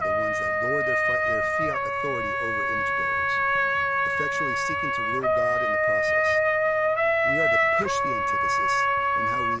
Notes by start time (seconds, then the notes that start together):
0.00 D#5
1.73 C#5
5.22 D#5
6.96 E5
7.85 C#5